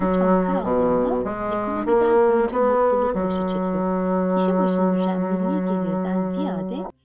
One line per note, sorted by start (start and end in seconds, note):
0.00 0.62 F#3
0.62 1.24 B2
1.24 1.85 G#3
1.85 2.48 A#3
2.52 3.14 B3
3.14 6.89 F#3